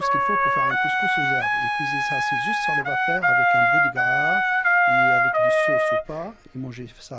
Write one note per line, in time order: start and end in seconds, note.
0.00 0.70 C#5
0.70 1.41 F#5
1.41 2.83 G#5
2.84 3.20 F#5
3.21 3.93 F5
3.95 4.63 F#5
4.63 5.33 F5
5.33 6.05 D#5